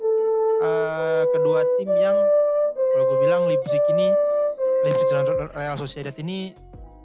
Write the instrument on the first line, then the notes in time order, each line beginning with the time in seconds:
horn
0.00 A4
0.96 B4
1.86 D5
2.76 C5
3.67 D5
4.57 C5